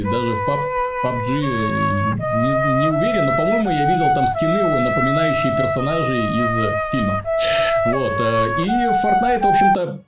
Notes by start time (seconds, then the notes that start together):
0.03 B4
1.41 C#5
2.19 D#5
2.90 E5
3.63 F#5
4.34 E5
5.77 D#5
7.24 E5
7.92 C#5
8.65 F#5
9.40 G5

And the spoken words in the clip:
И даже в пап PUBG не, не уверен, но, по-моему, я видел там скины, напоминающие персонажей из фильма. Вот. Э, и Fortnite, в общем-то,